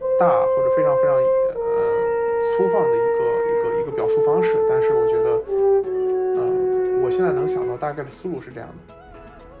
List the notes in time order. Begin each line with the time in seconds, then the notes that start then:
0.00 C5
1.55 A#4
3.89 A4
5.47 G4
5.83 F#4